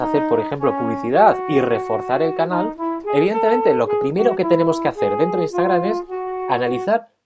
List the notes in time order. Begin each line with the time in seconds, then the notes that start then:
0.00 D#4
0.57 C#4
1.11 F#4
2.47 D#4
2.75 E4
3.04 G#4
3.29 A4
3.84 G#4
4.13 F#4
4.38 E4
4.94 G#4
5.49 F4
6.05 F#4